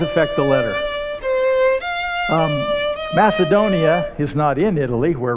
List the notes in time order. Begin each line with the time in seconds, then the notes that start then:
0.00 D5
1.22 C5
1.80 F5
2.37 D5
2.95 D#5
3.55 D5